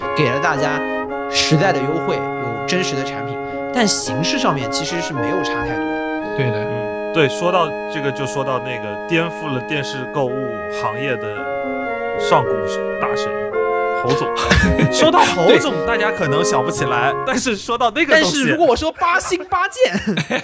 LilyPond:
<<
  \new Staff \with { instrumentName = "trumpet" } { \time 4/4 \tempo 4 = 111 cis''4 dis''4 f''2~ | f''2.~ f''8 gis''8~ | gis''8 f''8 fis''8 gis''4 g''4 gis''8~ | gis''1~ |
gis''2. dis''4~ | dis''4 f''2 dis''4~ | dis''4 f''4 cis''4 dis''4 | f''4 dis''2 cis''4 | }
  \new Staff \with { instrumentName = "horn" } { \time 4/4 gis'1~ | gis'1~ | gis'4. ais'2 c''8~ | c''1~ |
c''1~ | c''4 cis''2.~ | cis''4 c''4 ais'4 gis'8 fis'8 | f'4 ais'4 gis'2 | }
  \new Staff \with { instrumentName = "trombone" } { \time 4/4 f'4 dis'4 cis'2~ | cis'2.~ cis'8 dis'8~ | dis'8 cis'8 dis'8 f'4 dis'4.~ | dis'1~ |
dis'2. gis'4~ | gis'2 ais'2 | gis'4 f'2 dis'4 | cis'2 c'4 f'4 | }
  \new Staff \with { instrumentName = "tuba" } { \time 4/4 cis'4 c'4 cis'4 cis4~ | cis2~ cis8 cis'4 c'8~ | c'8 cis'4 d'4 dis'4 gis8~ | gis1~ |
gis1~ | gis4 cis'8 c'8 ais8 gis8 g4 | gis4 a4 ais4 c'4 | cis'4 fis4 gis4 cis4 | }
>>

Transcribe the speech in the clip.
给了大家实在的优惠，有真实的产品，但形式上面其实是没有差太多的。对的，嗯，对，说到这个就说到那个颠覆了电视购物行业的上古大神侯总。说到侯总，大家可能想不起来，但是说到那个东西但是如，果我说八星八剑，